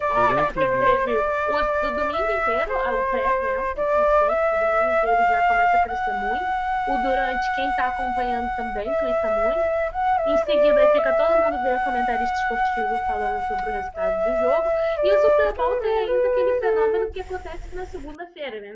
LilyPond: \new Staff \with { instrumentName = "flute" } { \time 4/4 \tempo 4 = 112 d''4 c''4 d''2 | e''4 c''2 d''4 | e''4. f''4. fis''4~ | fis''1~ |
fis''8 e''2 fis''8 e''8 d''8~ | d''8 e''4 fis''2~ fis''8~ | fis''2 e''2 | d''4 b'8 a'8 b'4 a'4 | }